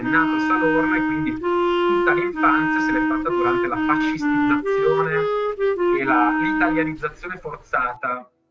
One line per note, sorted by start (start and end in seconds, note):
0.00 1.38 D#4
1.40 2.32 F4
2.32 3.24 D#4
3.25 3.70 F4
3.70 4.16 D#4
4.16 4.62 D4
4.62 5.08 G4
5.08 5.54 G#4
5.57 5.75 G4
5.75 5.99 F4
6.02 6.94 D#4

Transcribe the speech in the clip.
è nato a Salorno e quindi tutta l'infanzia se l'è fatta durante la fascistizzazione e la, l'italianizzazione forzata